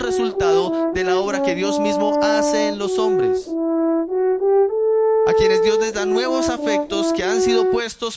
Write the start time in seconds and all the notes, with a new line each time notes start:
0.00 F#4
0.33 G4
0.63 E4
0.93 F#4
1.24 C#4
1.54 D4
2.79 F#4
3.46 E4
4.07 F#4
4.39 G4
4.69 A4
5.96 F#4
6.24 E4
6.56 D4
6.89 E4
7.20 F#4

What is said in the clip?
resultado de la obra que Dios mismo hace en los hombres. A quienes Dios les da nuevos afectos que han sido puestos